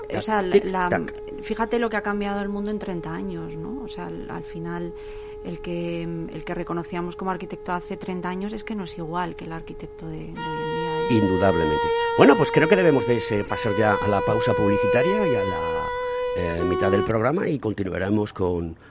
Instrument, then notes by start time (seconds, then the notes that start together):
violin
0.00 G#4
10.35 A#4
13.48 B4
16.57 F#4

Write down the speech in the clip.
o sea, fíjate lo que ha cambiado el mundo en 30 años, ¿no? O sea, al final el que, el que reconocíamos como arquitecto hace 30 años es que no es igual que el arquitecto de, hoy en día. ¿eh? Indudablemente. Bueno, pues creo que debemos de pasar ya a la pausa publicitaria y a la eh, mitad del programa y continuaremos con,